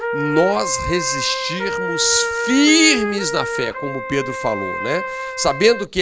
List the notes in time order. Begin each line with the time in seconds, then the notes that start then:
0.00 A#4
0.54 C5
1.59 A#4
2.66 G#4
3.17 A#4
3.74 C5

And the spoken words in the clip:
nós resistirmos firmes na fé, como Pedro falou, né? Sabendo que